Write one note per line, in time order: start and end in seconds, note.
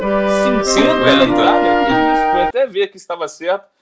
0.00 0.63 G3
0.00 1.25 G4
0.00 0.62 B4
0.00 0.64 D5
0.63 1.25 C4
0.63 1.29 C5
0.63 1.27 D#5
1.25 1.87 D4
1.25 1.86 F4
1.25 2.51 A#4
1.25 1.89 F5
1.86 2.49 D#4
1.86 2.51 D#4
1.86 2.51 G5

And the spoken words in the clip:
50, 50. da Itália. Que isso, foi até ver que estava certo,